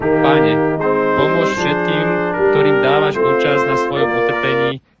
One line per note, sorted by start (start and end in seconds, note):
0.00 0.77 D#3
0.00 0.79 A#3
0.00 1.56 D#4
0.00 0.80 G4
0.77 1.16 G#3
0.77 1.56 C4
0.77 2.33 C5
1.16 1.56 G3
1.56 2.36 F3
1.56 3.14 D4
1.56 2.35 G#4
2.33 3.13 G3
2.33 3.15 G4
2.33 3.12 A#4
3.13 3.92 A3
3.13 3.94 C4
3.13 4.72 F4
3.13 3.93 C5
3.95 4.72 A#3
3.95 4.31 A#3
3.95 4.72 D5
4.31 4.71 A#4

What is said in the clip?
Pane, pomôž všetkým, ktorým dávaš účasť na svojom utrpení,